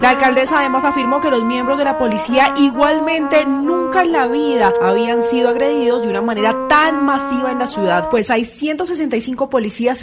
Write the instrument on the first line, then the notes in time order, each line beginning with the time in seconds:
trombone
0.00 C#4
0.46 F4
1.82 D#4
2.28 C#4
2.73 D#4
3.18 C#4
3.63 C4
4.11 A#3
6.34 C4
6.82 C#4
7.72 D#4